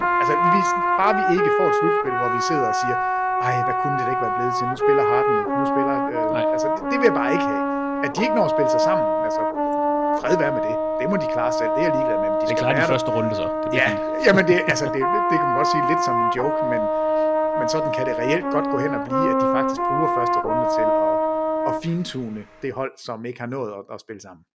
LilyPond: \new Staff \with { instrumentName = "trombone" } { \time 4/4 \tempo 4 = 88 f'4. fis'8 gis'4 fis'4~ | fis'2. gis'4 | cis'4 dis'4 cis'2 | dis'2 d'4 dis'4~ |
dis'1~ | dis'2 f'2 | dis'2. cis'4 | c'4 f'4 dis'2 | }